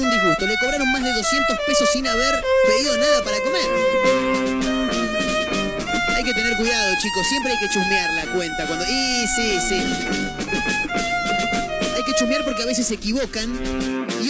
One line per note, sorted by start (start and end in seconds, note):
0.03 0.38 E5
0.38 0.79 F#5
0.79 0.99 G5
1.02 1.22 F#5
1.22 1.58 E5
1.58 1.98 D5
2.04 2.42 E5
2.42 2.82 C5
2.84 3.24 D5
3.24 4.62 C5
4.62 5.83 D#5
5.86 6.23 F5
6.23 6.63 F#5
6.65 7.02 G#5
7.02 7.42 A#5
7.42 8.23 G#5
8.24 10.46 F#5
10.46 10.87 G#5
10.88 11.68 F5
11.68 12.89 D#5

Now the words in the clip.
un disgusto. Le cobraron más de 200 pesos sin haber pedido nada para comer. Hay que tener cuidado, chicos. Siempre hay que chusmear la cuenta cuando. Y sí, sí. Hay que chusmear porque a veces se equivocan y